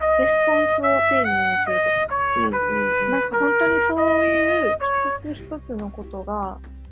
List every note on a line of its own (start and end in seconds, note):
0.00 0.82 D#5
0.82 1.24 E5
1.24 1.66 F#5
1.66 2.08 D#5
2.09 2.51 C#5
2.52 3.32 B4
3.32 3.95 A#4
3.97 4.79 D#5
4.79 5.21 C#5